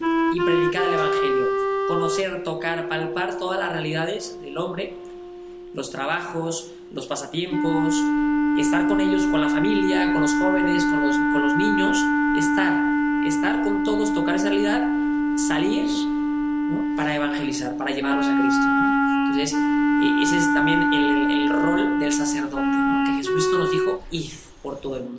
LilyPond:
\new Staff \with { instrumentName = "clarinet" } { \time 4/4 \tempo 4 = 80 e'8 f'8 g'2 f'4~ | f'1~ | f'2 d'2~ | d'1~ |
d'1~ | d'1 | cis'2 d'2~ | d'2 cis'4 fis'4 | }